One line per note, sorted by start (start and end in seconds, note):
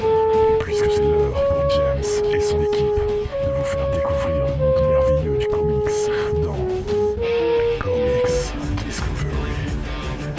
0.00 0.65 A4
0.67 1.32 G#4
1.32 1.97 C#5
1.97 3.28 G#4
3.29 4.58 C#5
4.58 5.22 C5
5.22 6.52 G#4
6.54 6.84 F#4
6.84 7.17 G#4
7.17 7.82 A#4
7.83 8.49 B4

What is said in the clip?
Puisque c'est l'heure pour James et son équipe de vous faire découvrir le monde merveilleux du comics dans Comics Discovery.